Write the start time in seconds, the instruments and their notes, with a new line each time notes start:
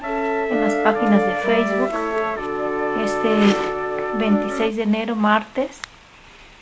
0.00 bassoon C#4, horn A4, trumpet E5, flute A5
0.49 bassoon D4, flute F5
0.94 bassoon D3, trumpet D5
1.41 bassoon G3, horn A#4, flute E5
1.68 horn G4
1.89 bassoon A3, horn E4, trumpet C#5
2.13 horn A4
2.36 bassoon D3, horn F#4, trumpet A4, flute D5
4.27 bassoon D4
4.46 bassoon C#4